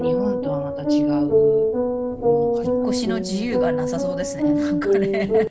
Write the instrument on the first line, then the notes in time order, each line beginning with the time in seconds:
tuba
0.00 B3
0.42 C#4
0.84 D4
1.29 A3
1.73 B3
2.21 A#3
2.64 B3
3.04 F#3
3.52 B3
3.95 C#4
4.39 D4
4.83 G3
5.29 A3